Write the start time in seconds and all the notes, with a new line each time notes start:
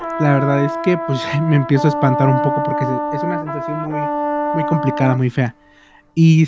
0.00 E4
1.74 D4
3.46 E4
3.90 D4